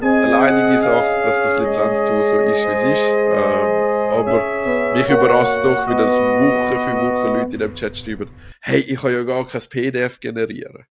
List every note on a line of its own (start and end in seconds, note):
0.00 0.82 C4
0.00 5.07 G#4
0.00 1.22 D#5
0.00 0.40 G#5
0.40 0.81 F#5
0.82 1.62 C#4
0.82 1.63 F5
1.22 2.63 C#5
1.62 4.26 G#3
1.62 4.26 D#5
2.63 4.21 C5
4.21 4.65 C#4
4.21 5.83 C#5
4.21 5.07 E5
4.65 5.06 B3
5.07 5.88 A#3
5.07 7.50 F#4
5.07 5.87 F#5
5.87 7.52 B3
5.87 7.51 B4
5.87 7.49 D#5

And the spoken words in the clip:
eine leidige Sache, dass das Lizenztool so ist, wie es ist. Ähm, aber mich überrascht doch, wie das Woche für Woche Leute in dem Chat schreiben, hey, ich kann ja gar kein PDF generieren.